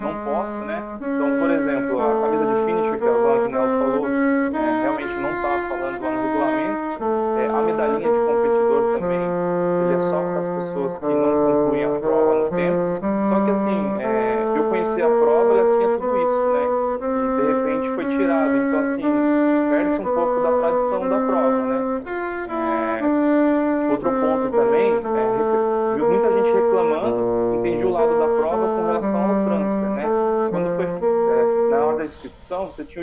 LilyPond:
\new Staff \with { instrumentName = "bassoon" } { \time 4/4 \tempo 4 = 60 gis4 cis'4 a4 ais8 c'8 | cis'8 dis'8 f'4 dis'4 a4 | ais4 f2 d4 | dis8 f8 g4 a4 ais4 |
b4 c'4 cis'4 d'4 | b4 c'4 f'8 e'8 d'4 | c'8 ais8 a4 ais4 ais,4 | ais8 a8 g4 a8 f8 ais4 | }